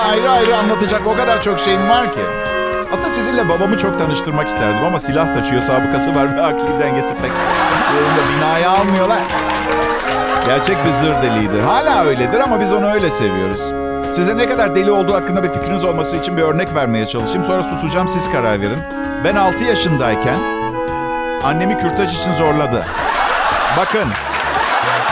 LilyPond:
<<
  \new Staff \with { instrumentName = "flute" } { \time 4/4 \tempo 4 = 84 cis''4. dis''8 f''4 dis''4 | cis''2 fis''4 f''4~ | f''4 fis''4 gis''2 | ais''4 gis''4 fis''4 f''4 |
dis''4 fis''4 gis''4 f''4~ | f''1 | fis''4 a''4 gis''2 | fis''8 gis''16 a''16 gis''4 fis''4 e''4 | }
  \new Staff \with { instrumentName = "oboe" } { \time 4/4 ais'4. c''8 cis''4 c''4 | gis'4. ais'8 c''4 gis'4~ | gis'4 ais'8 c''8 cis''2~ | cis''4 c''8 d''8 dis''4 cis''8 b'8 |
ais'4 gis'8 ais'8 c''4 cis''4~ | cis''1~ | cis''2. gis'4 | cis''4 b'4. a'8 gis'4 | }
  \new Staff \with { instrumentName = "clarinet" } { \time 4/4 fis'2 gis'4. fis'8 | f'4 cis'4 dis'4 cis'4~ | cis'2~ cis'8 dis'8 f'4 | fis'8 f'8 dis'4 gis'2 |
fis'8 f'8 dis'4 gis'2~ | gis'1 | cis'4 fis'4 cis'8 dis'8 e'4~ | e'2 dis'4 b4 | }
  \new Staff \with { instrumentName = "bassoon" } { \time 4/4 fis2 cis4 gis4 | cis4 f4 gis4 cis4 | cis'4 ais4 f4 cis'4 | fis4 gis8 ais8 c'4 cis'4 |
dis'8 cis'8 c'8 ais8 gis4 cis'4~ | cis'1 | a8 gis8 fis4 cis'4. b8 | a4 b4 b,4 e4 | }
>>